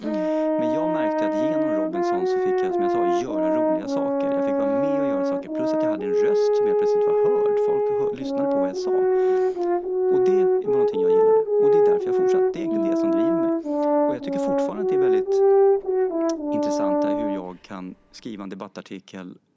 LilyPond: \new Staff \with { instrumentName = "horn" } { \time 4/4 \tempo 4 = 110 dis'2.~ dis'8 f'8 | fis'4 f'4 dis'4 cis'4~ | cis'2 dis'4 gis'4~ | gis'2. cis'4 |
fis'4. f'8 fis'4. gis'8 | a'4 gis'4 fis'4 e'4~ | e'4 d'4 cis'4 fis'4 | g'4 fis'8 e'8 d'2 | }